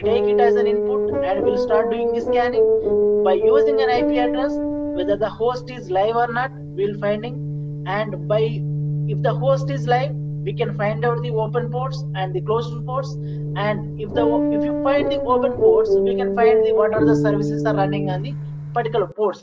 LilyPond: \new Staff \with { instrumentName = "tuba" } { \time 4/4 \tempo 4 = 106 gis2 cis'8 b8 ais4 | b8 a8 gis4 a4 d'4~ | d'4 d2.~ | d1~ |
d1~ | d1~ | d4 d'4. cis'8 b8 a8 | g4 a4 d2 | }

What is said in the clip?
take it as an input and we'll start doing the scanning. By using an IP address, whether the host is live or not, we'll finding and by if the host is live, we can find out the open ports and the closed ports and if the if you find the open ports we can find the what are the services are running on the particular ports